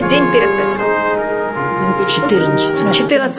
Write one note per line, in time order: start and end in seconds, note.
0.00 0.38 F3
0.00 0.78 F4
0.00 2.33 G#4
0.00 0.77 C#5
0.39 0.78 G3
0.77 1.56 G#3
0.77 1.55 D#4
0.77 1.16 C5
1.17 3.09 A#4
1.55 2.32 C#3
1.55 2.33 F4
2.32 3.09 D#3
2.32 2.73 D#4
2.32 3.09 G4
2.73 3.09 C#4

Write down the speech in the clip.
день перед Песохом. 14. 14.